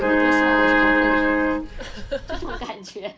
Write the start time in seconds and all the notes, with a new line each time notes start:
0.00 G#3 D#4 G#4 C5